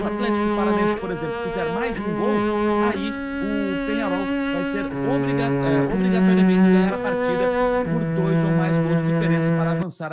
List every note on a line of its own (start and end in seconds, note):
0.00 0.97 G#3
0.97 1.95 A#3
1.97 2.94 G#3
2.94 4.90 C#4
4.91 5.89 C#3
5.92 6.89 F#3
6.89 7.85 B3
7.85 9.82 E3